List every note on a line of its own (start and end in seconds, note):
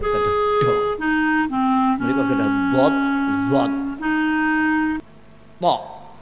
0.01 0.98 G#4
0.98 1.48 D#4
1.48 1.97 C4
1.97 3.97 C#4
3.99 4.99 D#4